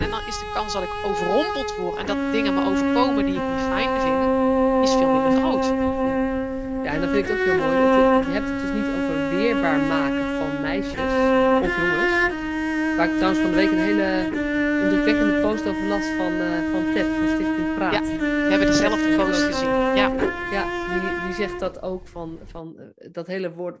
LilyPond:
\new Staff \with { instrumentName = "cello" } { \time 4/4 \tempo 4 = 89 gis'2. cis'4~ | cis'4 c'2.~ | c'2~ c'16 cis'8 fis'8 c'8.~ | c'16 cis'2.~ cis'8.~ |
cis'16 c'4 f'4 dis'4.~ dis'16~ | dis'4~ dis'16 d'4.~ d'16 dis'4~ | dis'2. d'4 | dis'8 d'8 c'4 f'2 | }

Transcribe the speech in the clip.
En dan is de kans dat ik overrompeld word en dat dingen me overkomen die ik niet fijn vind, die is veel minder groot. Ja. Ja, en dan vind ik het ook heel mooi. Dat je hebt het dus niet over weerbaar maken van meisjes of jongens. Waar ik trouwens van de week een hele indrukwekkende post over las van, uh, van Ted van Stichting Praat. Ja, we hebben dezelfde post gezien. Ja, ja die, die zegt dat ook van, van uh, dat hele woord.